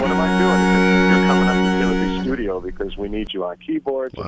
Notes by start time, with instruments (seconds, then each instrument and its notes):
0.00 cello F#3, viola C#4, violin A#4 F#5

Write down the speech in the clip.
What am I doing? He said, You're coming up to Timothy's studio because we need you on keyboards and